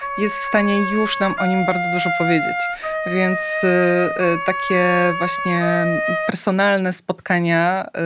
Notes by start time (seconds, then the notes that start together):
0.00 C#5
1.37 F5
2.82 D#5
4.20 C#5
5.60 D#5